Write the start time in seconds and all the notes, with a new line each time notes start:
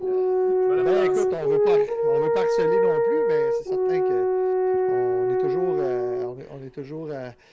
0.00 F#4
1.41 G#4
1.88 A#4
3.65 F#4